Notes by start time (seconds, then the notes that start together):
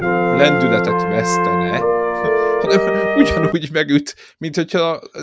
0.00 F3 C4 A4 F5
0.87 F4 C5
1.77 A#3 A#4 D5
2.22 A3
2.64 G3 G4 D#5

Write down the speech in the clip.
lendületet vesztene, hanem ugyanúgy megüt, mint hogyha